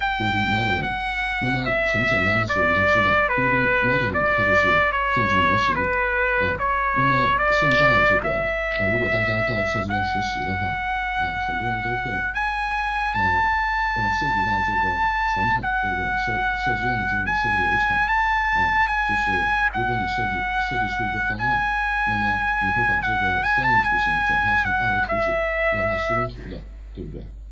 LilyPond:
\new Staff \with { instrumentName = "trumpet" } { \time 4/4 \tempo 4 = 73 g''4 fis''4 e''4 d''4 | b'4 d''4 cis''4 b'4 | cis''4 d''4 e''2 | fis''2. gis''4 |
a''2. fis''4~ | fis''4 gis''4 a''4 gis''4 | fis''2 gis''2 | fis''8 gis''16 a''16 gis''4 fis''8 e''4. | }